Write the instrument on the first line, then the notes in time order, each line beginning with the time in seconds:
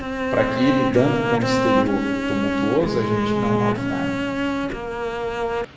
cello
0.00 C4
0.95 A#3
1.41 C4
1.86 C#4
2.84 G#3
3.76 C#4
4.72 A#3